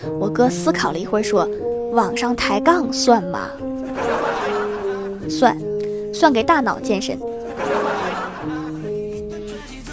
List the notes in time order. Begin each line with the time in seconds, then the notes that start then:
0.02 D#3
0.43 F3
0.81 F#3
1.18 G#3
1.60 A#3
2.40 C4
3.19 C#4
3.59 C4
4.00 A#3
4.40 G#3
4.80 G3
5.22 D#3
5.59 G#3
6.39 C#4
6.80 C4
7.20 A#3
7.59 G#3
8.00 F#3
8.42 D#3
8.81 G#3